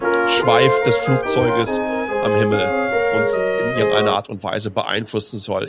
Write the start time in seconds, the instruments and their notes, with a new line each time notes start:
0.00 tuba A#3, trombone C#4, horn F4, trumpet A#4
0.41 tuba A3, trombone F4, horn C5, trumpet F5
0.81 tuba A#3, trombone A#4, horn C#5
1.04 trombone G#4, horn C5
1.22 tuba D#4, trombone G4, horn A#4, trumpet G5
1.45 tuba C#4, trombone F4
1.65 tuba C4, trombone D#4, horn G#4, trumpet G#5
1.89 horn A#4
2.07 tuba G#3, trombone G#4, horn C5
2.49 tuba C#4, horn C#5, trumpet F5
2.68 tuba C4
2.91 tuba A#3, trombone A#4
3.12 tuba G#3
3.32 tuba F#3, trumpet D#5
3.73 tuba G#3, trombone G#4, horn C5
3.95 trombone F#4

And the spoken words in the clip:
Schweif des Flugzeuges am Himmel uns in irgendeiner Art und Weise beeinflussen soll.